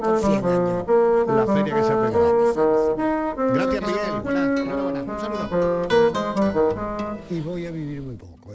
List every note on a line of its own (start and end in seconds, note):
0.00 0.21 A3
0.21 0.41 G3
0.41 0.83 F3
0.86 1.25 A#3
1.25 1.46 A3
1.46 1.67 G3
1.70 2.12 A3
2.12 2.54 A#3
2.54 2.96 D#3
2.96 3.36 D#4
3.36 3.78 C4
3.80 4.22 G#3
4.22 4.65 C#4
4.65 5.06 C#3
5.06 5.48 G#3
5.50 5.89 F3
5.89 6.10 A#3
6.13 6.34 G#3
6.34 6.53 G3
6.53 6.74 D#3
6.75 7.17 G#3